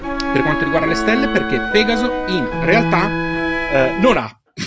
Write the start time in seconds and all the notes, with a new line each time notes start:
0.00 C#4 E4 C#5 G#5
0.86 A3 F#5
1.69 B3 D#4 B4
2.50 E3 E4 G#5
3.37 E4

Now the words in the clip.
per quanto riguarda le stelle, perché Pegaso in realtà eh, non ha